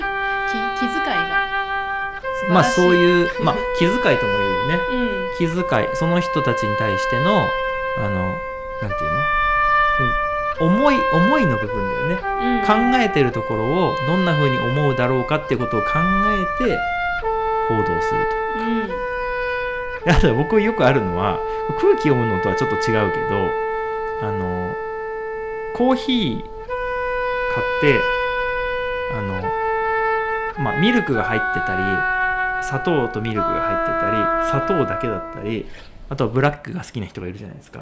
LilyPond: \new Staff \with { instrumentName = "oboe" } { \time 4/4 \tempo 4 = 54 g'2 c''4 b'4~ | b'4 c''2. | d''4. c''4 b'8 g'4 | c''2 d''4 f''8 a'8~ |
a'4 b'4 a'2~ | a'1 | b'2~ b'8 a'4 gis'8 | fis'2 e'2 | }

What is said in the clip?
気気遣いが。素晴まあらしい。そういう、まあ、気遣いとも言うね。うん。気遣いその人たちに対してのあのなんていうの、うん思い思いの部分だよね、うん。考えてるところをどんな風に思うだろうかっていうことを考えて行動するといううん。であと僕よくあるのは空気読むのとはちょっと違うけどあのコーヒー買ってあのまあミルクが入ってたり砂糖とミルクが入ってたり砂糖だけだったりあとはブラックが好きな人がいるじゃないですか。